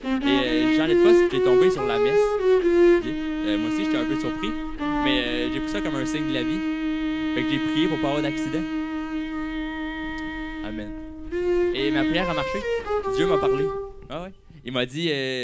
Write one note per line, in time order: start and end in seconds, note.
0.03 0.21 C4
0.21 0.43 C#4
0.45 0.86 D#4
0.86 1.30 F4
1.31 1.74 F#4
1.76 2.39 G#4
2.39 2.60 F#4
2.62 3.01 F4
3.01 4.75 D#4
4.79 5.23 D4
5.25 11.31 D#4
11.31 11.75 F4
11.77 12.19 D#4
12.19 12.61 C5
12.61 12.83 A#4
12.85 13.03 G#4
13.03 13.90 G4